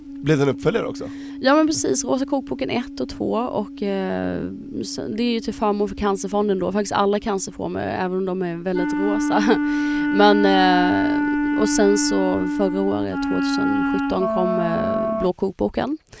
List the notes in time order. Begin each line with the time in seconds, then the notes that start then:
0.00 C#4
8.73 D4
13.08 C#4
14.17 A3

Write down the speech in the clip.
blev det en uppföljare också? Ja men precis, Rosa kokboken 1 och 2 och eh, det är ju till förmån för Cancerfonden då, faktiskt alla cancerformer även om de är väldigt rosa. Men eh, och sen så förra året 2017 kom eh, Blå kokboken